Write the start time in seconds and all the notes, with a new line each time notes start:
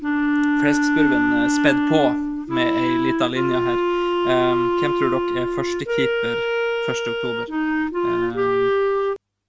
0.00 D4
2.47 E4
3.33 F4
5.85 A#4
7.48 D#4
7.91 F4
8.33 G4